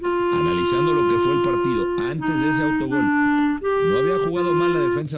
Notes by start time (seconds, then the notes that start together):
0.00 F4
2.18 D#4
2.87 D4
3.61 G4
4.32 F4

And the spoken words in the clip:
analizando lo que fue el partido, antes de ese autogol, no había jugado mal la defensa